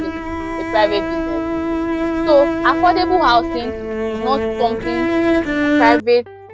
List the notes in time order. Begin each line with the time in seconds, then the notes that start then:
0.00 E4
3.61 A3
4.83 E4
5.44 D4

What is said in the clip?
with a private business. So affordable housing is not something private